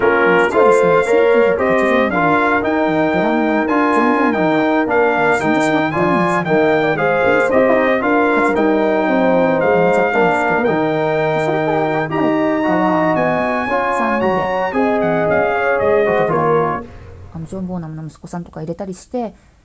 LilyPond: <<
  \new Staff \with { instrumentName = "trumpet" } { \time 4/4 \tempo 4 = 114 ais'4 f''2 dis''4 | f''4 g''2 gis''4~ | gis''16 g''4 f''4 g''4 gis''8.~ | gis''16 g''4 f''4 dis''4 f''8.~ |
f''16 g''2 f''4.~ f''16~ | f''16 g''2~ g''8. ais''4~ | ais''4 gis''2 ais''4 | gis''8 fis''8 f''4 dis''4 cis''4 | }
  \new Staff \with { instrumentName = "horn" } { \time 4/4 f'4 c''4 cis''4 c''4 | ais'1~ | ais'2.~ ais'16 d''8.~ | d''16 dis''8. d''16 c''2 ais'8.~ |
ais'4~ ais'16 c''2 ais'8.~ | ais'2. dis''4~ | dis''2 cis''2 | dis''4. cis''4 c''8 ais'4 | }
  \new Staff \with { instrumentName = "trombone" } { \time 4/4 cis'4 f'4 ais'4 g'4 | f'4 dis'2 f'4~ | f'16 dis'4 d'4 dis'4 f'8.~ | f'16 ais4 gis'4 g'4 f'8.~ |
f'16 dis'2. d'8.~ | d'16 dis'2~ dis'8. g'4 | fis'2 f'4 fis'4 | gis'2~ gis'8 fis'8 f'4 | }
  \new Staff \with { instrumentName = "tuba" } { \time 4/4 ais4 a4 ais4 c'4 | d'4 dis'2 d'4~ | d'16 dis'4 ais4 dis4 f8.~ | f16 dis4 gis8 ais8 c'4 d'8.~ |
d'16 dis'4 c'4 gis4 ais8.~ | ais16 dis2~ dis8. dis'4~ | dis'4 b4 cis'4 fis4 | c'4 cis'4 gis4 ais4 | }
>>